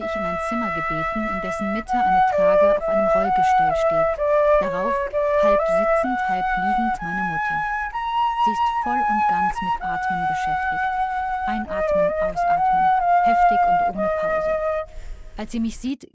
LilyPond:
\new Staff \with { instrumentName = "flute" } { \time 4/4 \tempo 4 = 129 e''1 | fis''4 d''4 e''4 fis''4 | e''4 d''4 cis''4 d''4 | e''4 fis''2 gis''4~ |
gis''4 ais''2 gis''4~ | gis''8 ais''8 fis''2.~ | fis''4 dis''8 d''8 dis''8 f''8 fis''4 | f''2 dis''2 | }